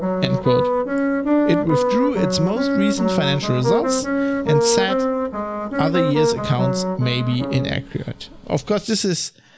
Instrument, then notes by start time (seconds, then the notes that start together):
bassoon
0.00 F#3
0.42 B3
0.85 C#4
1.24 D4
1.67 B3
2.14 F#3
2.53 C#4
2.97 F#3
3.41 G#3
3.63 A#3
3.82 C4
4.02 C#4
4.45 A#3
4.86 C4
5.32 G#3
5.70 C#4
5.93 C4
6.13 A#3
6.36 G#3
6.57 F#3
6.99 G#3
7.37 C#3